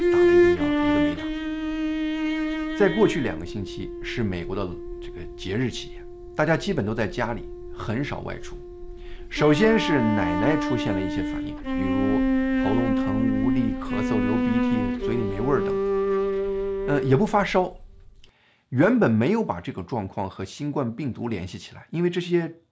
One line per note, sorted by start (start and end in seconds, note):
0.00 0.57 F4
0.58 1.15 D4
1.16 3.39 D#4
3.39 9.33 F4
9.37 11.62 D4
11.62 13.88 C4
13.88 15.00 B3
15.00 17.26 G3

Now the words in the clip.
打了疫苗，一个没打。在过去两个星期是美国的这个节日期间，大家基本都在家里，很少外出。首先是奶奶出现了一些反应，比如喉咙疼、无力、咳嗽、流鼻涕、嘴里没味儿等。呃，也不发烧。原本没有把这个状况和新冠病毒联系起来，因为这些